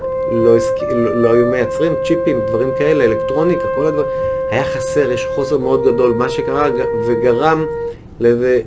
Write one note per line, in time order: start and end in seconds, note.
0.00 0.79 C5
0.79 1.58 D5
1.58 5.58 C5
5.60 7.97 A#4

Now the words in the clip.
לא, הסק... לא, לא היו מייצרים צ'יפים, דברים כאלה, אלקטרוניקה, כל הדברים. היה חסר, יש חוסר מאוד גדול. מה שקרה וגרם לאיזה